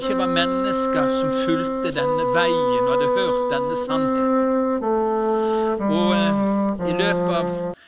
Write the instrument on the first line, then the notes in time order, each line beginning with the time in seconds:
bassoon
0.00 C4
1.94 B3
3.86 C4
4.80 A3
5.78 G3
6.78 F3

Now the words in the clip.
ikke var mennesker som fulgte denne veien og hadde hørt denne sannheten. Og eh, I løpet av